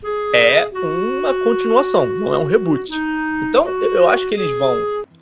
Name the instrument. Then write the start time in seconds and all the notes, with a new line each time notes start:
clarinet
0.02 G#4
0.72 F#4
2.88 D#4
3.63 F#4
4.33 G#4